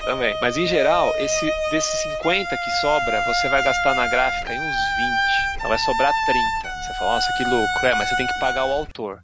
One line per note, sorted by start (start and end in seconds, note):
0.00 2.22 D#5
2.22 4.44 F5
4.45 5.57 G5
5.59 6.63 A5
6.63 8.85 F#5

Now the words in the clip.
Também. Mas em geral, esse desses 50 que sobra, você vai gastar na gráfica em uns 20. Então vai sobrar 30. Você fala, nossa, que lucro. É, mas você tem que pagar o autor.